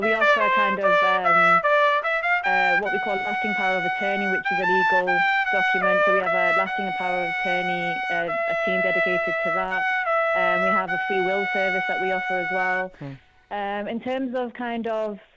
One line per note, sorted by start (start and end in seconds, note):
0.01 0.20 E5
0.20 0.39 D5
0.39 0.79 C5
0.82 1.23 D5
1.23 1.62 E5
1.62 2.03 D5
2.03 2.22 E5
2.22 2.42 F5
2.43 2.83 G5
2.84 4.44 F#5
4.44 4.62 G5
4.62 5.02 A5
5.06 5.45 G5
5.45 5.81 F#5
5.81 6.21 D5
6.25 6.65 E5
6.66 8.27 F#5
8.27 9.68 E5
9.70 10.05 F#5
10.05 10.85 E5
10.87 12.88 F#5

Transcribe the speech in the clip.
We offer kind of um, uh, what we call lasting power of attorney, which is a legal document. So we have a lasting and power of attorney, uh, a team dedicated to that. Um, we have a free will service that we offer as well. Um, in terms of kind of